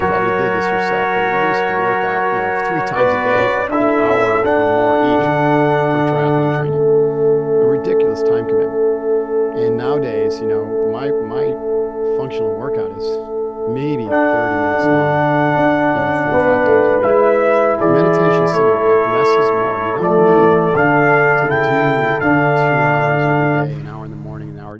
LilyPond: <<
  \new Staff \with { instrumentName = "trumpet" } { \time 4/4 \tempo 4 = 81 cis''1 | d''4 e''4 fis''2~ | fis''4 e''2.~ | e''1~ |
e''2. fis''4~ | fis''2. e''4 | d''4 cis''2 d''4 | f''4 g''4 f''2 | }
  \new Staff \with { instrumentName = "horn" } { \time 4/4 ais'1 | b'4 a'2.~ | a'1~ | a'1~ |
a'1~ | a'2 b'2 | gis'4 a'2.~ | a'1 | }
  \new Staff \with { instrumentName = "trombone" } { \time 4/4 fis'1~ | fis'4 e'4 d'2~ | d'4 cis'2.~ | cis'1~ |
cis'2. d'4~ | d'2. e'4~ | e'2. a4 | d'4 e'4 d'2 | }
  \new Staff \with { instrumentName = "tuba" } { \time 4/4 fis1 | b8 cis'8 d'8 cis'8 d'4 d4~ | d4 a2.~ | a1~ |
a2. d'4 | d4 d'8 cis'8 b8 a8 gis4 | e4 a2 f8 e8 | d4 cis4 d2 | }
>>